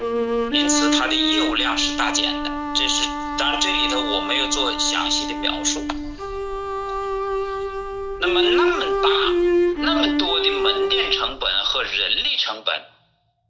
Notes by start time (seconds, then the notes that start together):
0.00 A#3
0.51 D4
1.04 D#4
1.56 D4
6.18 G4
8.22 F4
8.73 G4
9.24 F4
9.76 D4
10.26 G4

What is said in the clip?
因此它的业务量是大减的。这是当然这里头我没有做详细的描述。那么那么大。那么多的门店成本和人力成本，